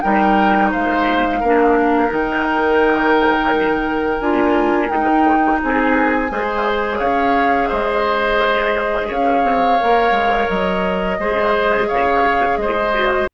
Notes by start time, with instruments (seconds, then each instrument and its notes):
0.00 bassoon G3, clarinet D#4, oboe A#4, flute G5
0.71 bassoon G#3, oboe C5, flute F5
1.40 bassoon A#3, clarinet D4, oboe A#4
2.09 bassoon D#3, clarinet D#4, flute G5
4.19 bassoon D4, clarinet F4, flute G#5
4.87 clarinet D#4, bassoon D#4, flute G5
5.62 bassoon C4, oboe G#4, flute G#5
6.30 bassoon G#3, clarinet G#4, oboe C5
6.98 bassoon C#4, oboe C#5, flute F5
7.68 bassoon G#3, oboe C5, flute D#5
9.07 bassoon C#4, oboe C#5, flute F5
9.43 bassoon C4
9.80 bassoon A#3, clarinet A#4
10.11 bassoon G#3
10.49 bassoon F#3, flute D#5
11.18 bassoon G#3, clarinet G#4, oboe C5
11.87 bassoon C#3, oboe C#5, flute F5
12.57 bassoon G#3, oboe C5, flute D#5
12.94 clarinet F#4